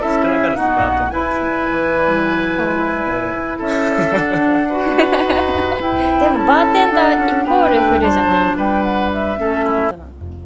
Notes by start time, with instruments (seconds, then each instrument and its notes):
0.00 bassoon C#4, clarinet E4, oboe A4, flute E5
0.25 oboe G#4
0.55 clarinet B3, bassoon D#4, oboe F#4, flute F#5
1.10 clarinet E4, bassoon E4, oboe B4, flute G#5
1.70 bassoon E3
2.76 bassoon E4
3.58 bassoon C#4, oboe A4, flute E5
4.12 clarinet D4, bassoon D4, flute F#5
4.68 clarinet F#4, oboe B4
5.23 bassoon D#4
5.79 clarinet E4, bassoon E4, flute G5
6.33 bassoon C#4, oboe A4, flute A5
6.90 bassoon D4, clarinet D4, flute F#5
7.18 bassoon C#4
7.45 bassoon B3, oboe B4, flute G5
7.74 bassoon A3
8.01 bassoon G3, oboe C5, flute A5
8.25 bassoon F#3
8.56 bassoon G3, oboe B4, flute G5
8.82 flute F#5
9.12 flute E5
9.36 bassoon A3, clarinet C#4, oboe A4
9.64 oboe E4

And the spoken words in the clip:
少なからずバーテンダーですね。でもバーテンダーイコールフルじゃないってことなの？